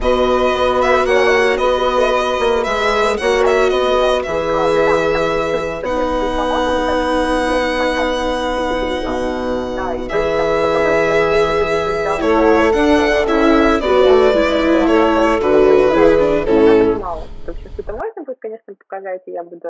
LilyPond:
<<
  \new Staff \with { instrumentName = "violin" } { \time 4/4 \tempo 4 = 113 dis''4. e''8 fis''4 dis''4~ | dis''4 e''4 fis''8 e''8 dis''4 | e''2. fis''4~ | fis''1~ |
fis''2. e''4~ | e''2. cis''4 | fis''4 e''4 d''2 | cis''4 b'2 a'4 | }
  \new Staff \with { instrumentName = "saxophone" } { \time 4/4 b'2 cis''4 b'4~ | b'2 cis''4 b'4~ | b'1~ | b'1~ |
b'1~ | b'2. a'4~ | a'2 b'2 | a'2 gis'4 e'4 | }
  \new Staff \with { instrumentName = "viola" } { \time 4/4 fis'1~ | fis'4 gis'4 fis'2 | gis'2. dis'4~ | dis'1~ |
dis'2. gis'4~ | gis'2. e'4 | d'4 e'4 fis'4 e'4~ | e'4 fis'4 e'8 d'8 cis'4 | }
  \new Staff \with { instrumentName = "bassoon" } { \time 4/4 b,4 b4 ais4 b4~ | b8 ais8 gis4 ais4 b4 | e2. b4~ | b1~ |
b4 b,2 e4~ | e2. a4 | d'4 cis'4 b8 a8 gis4 | a4 d4 e4 a,4 | }
>>